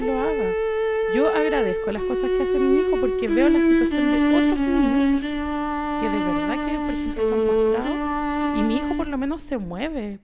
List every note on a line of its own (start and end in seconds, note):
0.00 1.96 A4
1.96 3.26 F#4
3.28 3.91 E4
3.91 4.56 D4
4.56 5.21 C#4
5.21 7.16 D4
7.16 7.81 A3
7.84 9.15 D4